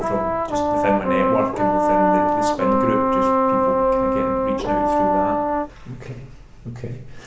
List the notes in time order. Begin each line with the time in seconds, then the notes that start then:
0.00 E4
0.49 D4
1.01 C4
1.56 D4
2.57 C4
4.65 D4